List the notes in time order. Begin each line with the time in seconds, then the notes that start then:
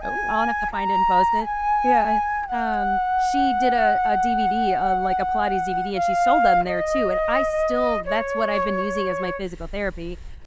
0.00 G#5
0.72 A#5
1.40 G#5
2.45 F#5
5.93 F5
6.64 D#5
8.04 C#5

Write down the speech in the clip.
Oh. I'll have to find it and post it. Yeah. Um, she did a, a DVD, uh, like a Pilates DVD, and she sold them there too. And I still, that's what I've been using as my physical therapy.